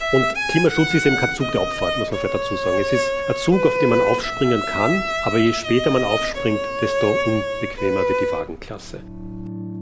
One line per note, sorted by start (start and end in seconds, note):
0.00 0.35 E5
0.35 0.68 G#5
0.68 1.38 F#5
1.40 2.10 D#5
2.12 3.51 C#5
3.51 4.22 B4
4.22 5.62 E5
5.62 6.33 D#5
6.34 7.75 C#5
7.76 8.47 B4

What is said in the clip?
Und Klimaschutz ist eben kein Zug der Abfahrt, muss man vielleicht dazu sagen. Es ist ein Zug, auf den man aufspringen kann, aber je später man aufspringt, desto unbequemer wird die Wagenklasse.